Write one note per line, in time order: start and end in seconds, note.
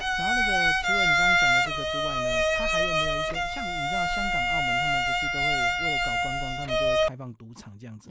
0.00 0.83 F#5
0.83 1.66 F5
1.66 3.33 D#5
3.34 6.67 F5
6.68 7.08 D#5